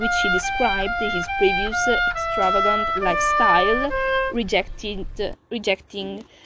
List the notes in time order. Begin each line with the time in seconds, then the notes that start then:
0.00 F5
0.42 G5
0.85 F5
1.27 G5
1.71 F5
2.14 E5
3.00 D5
3.89 C5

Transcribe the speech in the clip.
which he described his previous extravagant lifestyle rejected rejecting